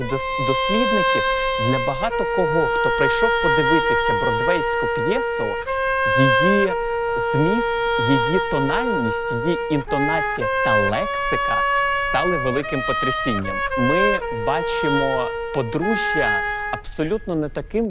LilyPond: \new Staff \with { instrumentName = "oboe" } { \time 4/4 \tempo 4 = 114 c''1 | ais'1~ | ais'2~ ais'8. c''4~ c''16~ | c''8. ais'2.~ ais'16~ |
ais'2~ ais'8. gis'4 c''16~ | c''8. cis''2.~ cis''16 | dis''4. cis''8 c''4 ais'4~ | ais'2 gis'2 | }